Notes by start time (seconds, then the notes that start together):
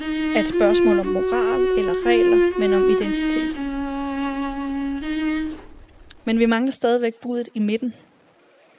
0.00 D#4
0.52 F4
1.03 F#4
2.02 F4
2.51 F#4
3.02 D#4
3.55 C#4
5.02 D#4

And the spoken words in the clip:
er et spørgsmål om moral eller regler, men om identitet. Men vi mangler stadigvæk budet i midten.